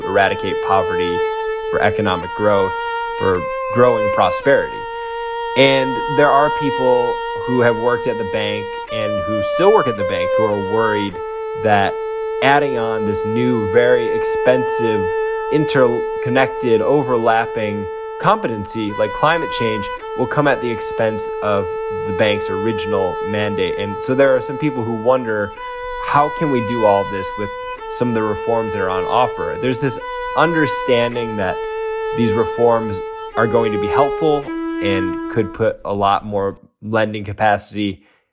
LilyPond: \new Staff \with { instrumentName = "violin" } { \time 4/4 \tempo 4 = 54 a'2 ais'4 c''4 | ais'1 | d''4 c''8 ais'8 a'2~ | a'1~ |
a'4 b'4 a'2~ | a'2. b'4~ | b'4 a'2 b'4 | a'2 gis'4 e'4 | }